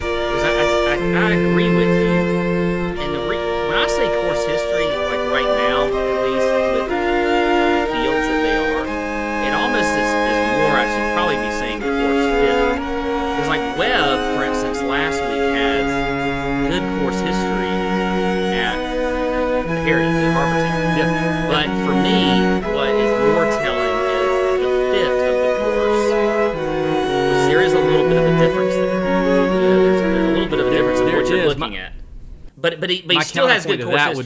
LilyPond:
<<
  \new Staff \with { instrumentName = "violin" } { \time 4/4 \tempo 4 = 61 d''4 c''2 d''4~ | d''2 dis''4 f''4 | g''4 gis''2. | f''4 fis''2 f''4~ |
f''4 fis''2. | gis''2 fis''4 e''4~ | e''4 dis''4. e''8 fis''4~ | fis''4 cis''2 b'4 | }
  \new Staff \with { instrumentName = "violin" } { \time 4/4 ais'4 a'2 ais'4~ | ais'4 d''4 c''4 ais'4~ | ais'4 c''2. | gis'4 ais'4 gis'2~ |
gis'4 ais'2 b'4~ | b'2 ais'4 b'4 | cis''4 b'2~ b'8 ais'8 | b'4. ais'16 gis'16 ais'4 fis'4 | }
  \new Staff \with { instrumentName = "viola" } { \time 4/4 f'1~ | f'4 g'2 f'4 | dis'1 | cis'2 dis'4 cis'4~ |
cis'2. dis'4 | e'4 dis'4 cis'4 gis'4 | fis'2 gis'4 fis'4~ | fis'4. cis'8 fis'8 e'8 dis'4 | }
  \new Staff \with { instrumentName = "cello" } { \time 4/4 ais4 f2 ais4~ | ais4 b4 c'4 d'4 | dis'4 gis2. | cis'8 b8 ais4 c'4 cis'4 |
cis4 fis2 b4 | e2 fis4 gis4 | ais4 b4 gis4 dis8 cis8 | dis8 e8 fis2 b,4 | }
>>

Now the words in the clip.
because I, I, I, I agree with you. And the re, when I say course history, like right now at least with the fields that they are, it almost is is more. I should probably be saying course fit, because like Webb, for instance, last week has good course history at the Heritage at Harbortown. yeah. But for me, what is more telling is the fit of the course, which there is a little bit of a difference there. You know, there's there's a little bit of a There- difference of what you're looking My- at. But but he, but he still has good course that history.